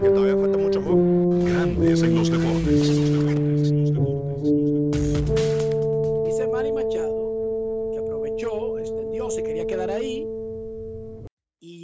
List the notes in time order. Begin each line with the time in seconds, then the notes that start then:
0.00 G3
0.88 F3
1.78 E3
2.63 D3
3.97 C#3
4.40 D3
5.27 A3